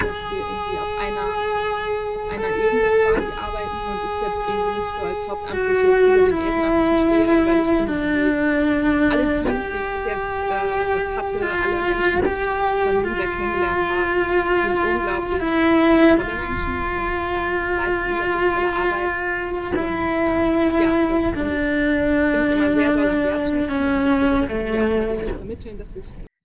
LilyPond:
\new Staff \with { instrumentName = "cello" } { \time 4/4 \tempo 4 = 76 gis'2. a'4 | gis'2. fis'4 | e'2 d'2 | g'2~ g'8 f'4 g'8~ |
g'8 f'2. e'8~ | e'8 f'2.~ f'8~ | f'4 e'2 d'4~ | d'2 cis'4 a4 | }